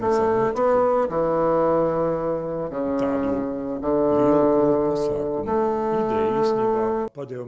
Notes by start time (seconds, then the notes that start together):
0.00 A3
0.54 B3
1.09 E3
2.70 C#3
3.81 D3
5.45 A3